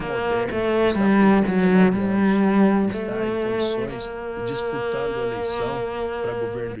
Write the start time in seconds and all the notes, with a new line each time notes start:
0.00 A#3
0.51 A3
0.95 G3
1.47 F#3
1.92 G3
2.93 A3
3.88 A#3